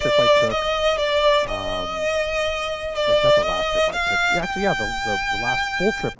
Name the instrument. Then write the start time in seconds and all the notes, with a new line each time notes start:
violin
0.00 D5
0.50 D#5
0.97 D5
1.47 D#5
2.95 D5
3.42 D#5
3.92 F5
4.42 G5